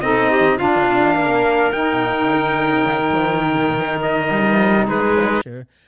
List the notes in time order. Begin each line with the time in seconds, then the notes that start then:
0.00 C4 D#4 A4 D#5
0.30 G4
0.56 D4 F4 F5
1.14 A#3 A#4
1.72 D#4 G5
2.86 D#3
4.01 D#5
4.30 G3
4.86 G#3 G#4 B4